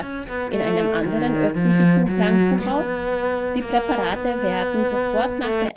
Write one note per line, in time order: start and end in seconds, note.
0.01 0.27 C#4
0.28 0.51 B3
0.51 1.03 A3
1.05 1.54 D#3
1.54 2.06 F3
2.07 2.58 F#3
2.58 3.61 B3
3.61 4.13 A#3
4.14 5.42 B3
5.42 5.68 A3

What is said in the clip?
äh, in einem anderen öffentlichen Krankenhaus. Die Präparate werden sofort nach der